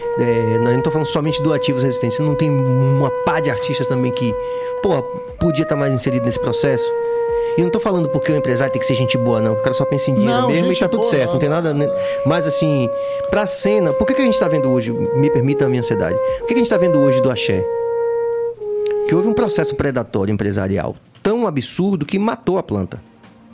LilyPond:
\new Staff \with { instrumentName = "horn" } { \time 4/4 \tempo 4 = 97 ais'2 b'2~ | b'1~ | b'8. dis''4 cis''8 b'16 ais'4.~ | ais'8. c''2.~ c''16~ |
c''2. cis''4~ | cis''2 c''2 | ais'4 gis'8 ais'8 c''8 ais'8 c''4 | ais'2 gis'2 | }